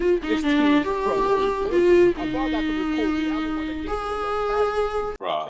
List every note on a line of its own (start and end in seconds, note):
0.00 0.21 F4
0.23 0.42 D#4
0.42 0.84 D4
0.84 1.70 G4
1.71 2.14 F4
2.17 3.87 D#4
3.87 5.15 G#4